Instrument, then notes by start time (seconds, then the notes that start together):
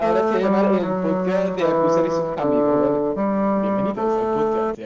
bassoon
0.01 A3
0.41 G3
0.81 F#3
1.58 E3
2.38 D3
3.15 G3
3.95 A3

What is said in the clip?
ahora se va a llamar el podcast de Accuser y sus amigos, ¿vale? Bienvenidos al podcast de